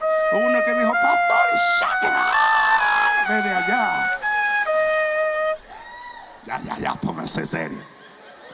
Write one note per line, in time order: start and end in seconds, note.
0.00 0.92 D#5
0.92 1.86 F5
1.90 2.32 F#5
2.32 2.79 A5
2.79 3.25 G#5
3.25 4.19 F#5
4.21 4.65 G#5
4.65 5.59 D#5